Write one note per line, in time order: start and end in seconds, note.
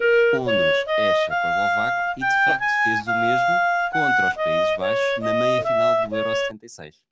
0.00 0.41 A#4
0.46 0.86 C#5
0.86 1.29 D#5
1.29 2.16 F5
2.20 2.59 G5
2.59 3.02 G#5
3.06 3.91 F5
3.91 4.35 F#5
4.35 4.79 D#5
4.80 5.21 C#5
5.21 5.63 D#5
5.63 6.07 E5
6.11 6.51 C#5